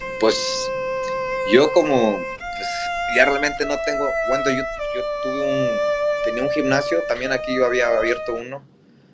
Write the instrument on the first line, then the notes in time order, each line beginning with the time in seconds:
violin
0.00 C5
2.39 F5
3.61 E5
4.78 D5
7.23 D#5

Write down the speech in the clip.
pues yo como, pues ya realmente no tengo, cuando yo, yo tuve un, tenía un gimnasio, también aquí yo había abierto uno.